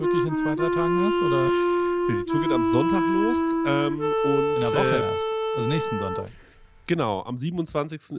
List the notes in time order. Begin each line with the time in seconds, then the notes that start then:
0.00 F4
0.26 D#4
0.56 F4
2.25 E4
3.97 A4